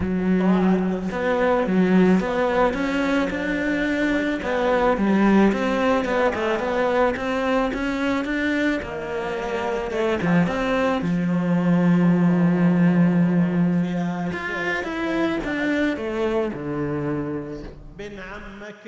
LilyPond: \new Staff \with { instrumentName = "cello" } { \time 4/4 \tempo 4 = 109 fis2 b4 fis4 | b4 cis'4 d'2 | b4 g4 c'4 b8 a8 | b4 c'4 cis'4 d'4 |
ais2 a8 f8 c'4 | f1~ | f2 f'4 e'4 | d'4 a4 d2 | }